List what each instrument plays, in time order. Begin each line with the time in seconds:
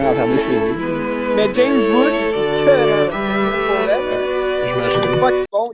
0.00 cello A3, viola C#4, violin E4 A4
0.76 cello G#3, viola B3, violin B4
1.54 cello A3, viola E4, violin A4 C#5
2.31 cello D3, viola F#4, violin D5
3.10 cello G3, viola G4, violin B4 E5
3.52 cello A3
3.88 cello B3, viola F#4, violin D5
4.69 viola G4
5.08 viola F#4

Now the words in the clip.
même enfermés chez eux. là. Mais James Wood, il était cœurant dans le film, là, pour elle, là. J'imagine. Bon.